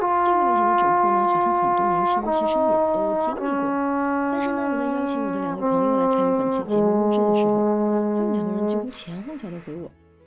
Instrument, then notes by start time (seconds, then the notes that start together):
trombone
0.00 F4
2.24 D#4
3.37 C#4
5.58 C4
6.65 G#3